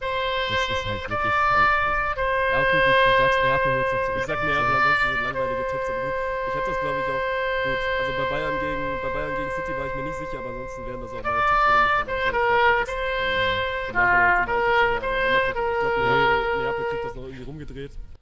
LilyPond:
\new Staff \with { instrumentName = "oboe" } { \time 4/4 \tempo 4 = 112 c''2 d''2 | c''1 | d''2 c''2~ | c''1~ |
c''1~ | c''4 d''4. c''8 ais'4 | c''2 f'4 ais'4 | c''4 ais'2. | }